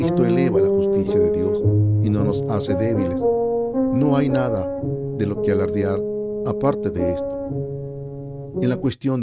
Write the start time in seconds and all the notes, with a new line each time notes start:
0.00 F3
0.52 G3
1.06 G#3
1.62 G#2
2.17 C#3
2.67 C#4
2.95 C4
3.20 A#3
3.73 C4
4.28 C#4
4.81 C#3
5.34 G#3
6.98 C#4
7.49 C#3
8.54 F#3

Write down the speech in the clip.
esto eleva la justicia de Dios y no nos hace débiles. No hay nada de lo que alardear aparte de esto. En la cuestión